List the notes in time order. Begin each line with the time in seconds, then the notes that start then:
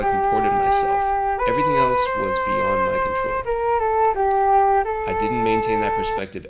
0.01 G4
1.38 B4
2.05 C5
3.45 A#4
3.79 A4
4.14 G4
4.84 A4